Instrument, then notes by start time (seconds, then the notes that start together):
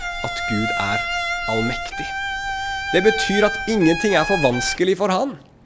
violin
0.00 F5
1.90 G5
3.80 G#5
4.52 G5